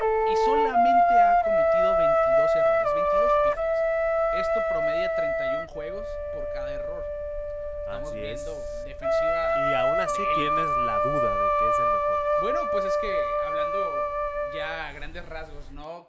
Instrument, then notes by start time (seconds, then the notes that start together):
flute
0.00 A4
0.72 F5
1.42 E5
2.84 D5
3.55 E5
5.66 D5
9.01 E5
10.06 D5